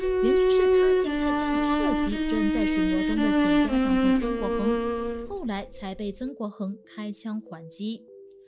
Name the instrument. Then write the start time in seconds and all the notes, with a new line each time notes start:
viola
0.00 F#4
1.05 D4
2.11 D#4
3.17 D4
3.68 C4
4.21 A#3